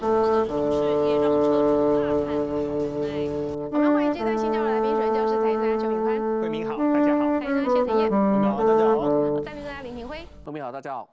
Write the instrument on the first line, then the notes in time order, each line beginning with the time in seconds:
bassoon
0.00 A3
0.48 D3
3.70 D4
4.18 A3
6.75 D4
7.42 C#4
7.63 B3
7.86 A3
8.09 G3
8.56 A3
8.97 D3